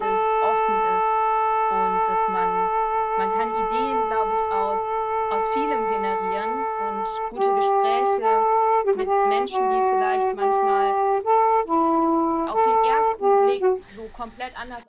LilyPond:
\new Staff \with { instrumentName = "saxophone" } { \time 4/4 \tempo 4 = 139 a'1~ | a'1~ | a'1~ | a'1~ |
a'4 g'2 a'4~ | a'8 g'16 fis'16 g'4 fis'2 | g'2 a'4 e'4~ | e'4 a'4. g'4 fis'8 | }